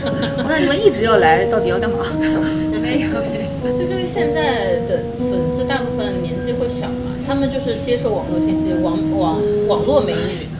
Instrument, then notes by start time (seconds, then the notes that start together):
tuba
0.00 C#4
1.05 A#3
2.09 D#4
3.09 C#4
3.61 B3
4.14 A#3
5.17 B3
7.23 C#4
8.28 D#4
9.30 G#3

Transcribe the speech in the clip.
我看你们一直要来，到底要干嘛？没有没有。就是因为现在的粉丝大部分年纪会小嘛，他们就是接受网络信息，网网网络美女。